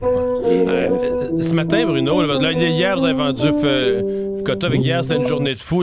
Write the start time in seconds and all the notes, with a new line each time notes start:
0.02 B3
0.42 A#3
0.86 B3
1.28 E3
1.68 E4
2.08 D4
2.33 C4
2.53 B3
2.94 C4
3.39 D4
3.80 G3
4.67 C3
5.09 B3